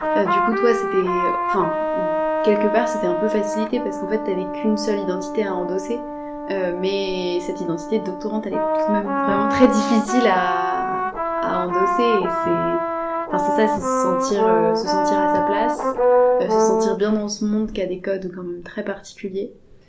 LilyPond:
\new Staff \with { instrumentName = "trombone" } { \time 4/4 \tempo 4 = 113 dis'8 f'8 g'4 f'4 dis'4~ | dis'2. d'4~ | d'1~ | d'1 |
dis'4 cis'2 fis'4~ | fis'4 e'4 f'4 e'4~ | e'4 d'4 c'4 a4 | d'4.~ d'16 c'16 b4 a4 | }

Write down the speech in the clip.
Euh, du coup, toi, c'était, enfin, quelque part, c'était un peu facilité parce qu'en fait, t'avais qu'une seule identité à endosser. Mais cette identité de doctorante, elle est tout de même vraiment très difficile à, à endosser et c'est, enfin, c'est ça, c'est se sentir, se sentir à sa place, se sentir bien dans ce monde qui a des codes quand même très particuliers.